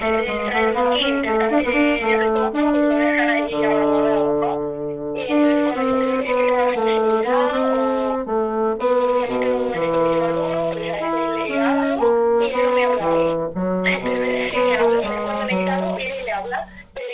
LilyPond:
\new Staff \with { instrumentName = "bassoon" } { \time 4/4 \tempo 4 = 120 a8 gis8 a8 b8 cis'8 a8 d'16 b16 d'8 | a4 d'2 d4~ | d2~ d8 d'4 c'8~ | c'8 b4 a4 b8 c'4~ |
c'8 a4 b4 b,4 e8~ | e2 e'4 cis'4 | ais4 b4 e4 fis4 | b,4 b8 ais8 gis4 fis4 | }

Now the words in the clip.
vez de traerlo aquí e intentar que recoja, pues lo dejan allí abandonado, ¿no? Y entonces, bueno, yo creo que sí que tengo sensibilidad o, eh, por ejemplo, este mismo alumno, pues a veces le hablo y él no me habla a mí, pero él sí me habla, o sea, él cuando necesita algo viene y me habla, pero